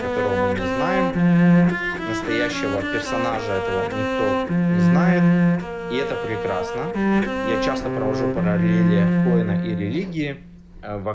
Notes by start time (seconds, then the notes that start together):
0.00 B3
0.58 C4
1.14 F3
1.70 F4
1.98 E4
2.27 D4
2.53 C#4
2.81 D4
3.05 C4
3.35 A#3
3.90 C4
4.48 F3
5.60 A#3
6.94 G3
7.25 C4
7.81 C3
8.35 F3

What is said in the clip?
которого мы не знаем, настоящего персонажа этого никто не знает, и это прекрасно. Я часто провожу параллели коина и религии. Э, во